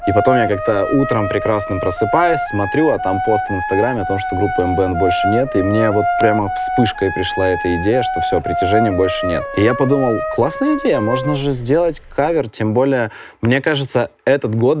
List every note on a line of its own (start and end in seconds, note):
0.00 0.49 F5
0.49 1.96 D#5
1.96 2.45 F5
2.45 2.95 G#5
2.96 3.46 F#5
3.46 3.95 G#5
3.96 4.93 F#5
4.93 5.42 F5
5.43 5.90 D#5
5.90 6.40 F5
6.43 6.92 F#5
6.93 7.90 G#5
7.90 8.40 F#5
8.43 8.90 F5
8.90 9.39 D#5
9.39 9.88 C#5
9.88 10.38 D#5
10.40 10.90 C#5
10.91 11.41 C5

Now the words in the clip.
И потом я как-то утром прекрасным просыпаюсь, смотрю, а там пост в Инстаграме о том, что группы МБН больше нет, и мне вот прямо вспышкой пришла эта идея, что все, притяжения больше нет. И я подумал, классная идея, можно же сделать кавер, тем более, мне кажется, этот год,